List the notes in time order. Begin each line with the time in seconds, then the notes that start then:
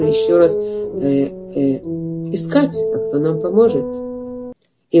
0.00 A3
0.43 G#3
0.92 F#3
1.82 E3
2.72 A3
3.64 B3